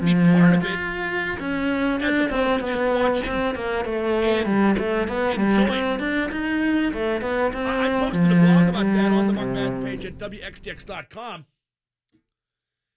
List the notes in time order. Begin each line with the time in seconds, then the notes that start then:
0.00 F3
0.61 F4
1.39 C#4
2.00 D4
2.29 C4
2.60 B3
3.26 C4
3.55 A#3
3.85 A3
4.44 G3
4.78 A3
5.08 B3
5.36 G3
5.68 C4
5.99 D4
6.31 D#4
6.93 A3
7.21 B3
7.53 C4
8.12 F3
8.73 G3
9.35 C3